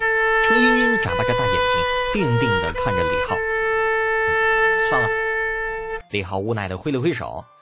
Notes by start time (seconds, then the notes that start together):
0.00 A4
1.08 B4
2.17 A#4
2.74 B4
3.27 A4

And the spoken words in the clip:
程茵茵眨巴着大眼睛，定定地看着李浩。算了，李浩无奈地挥了挥手，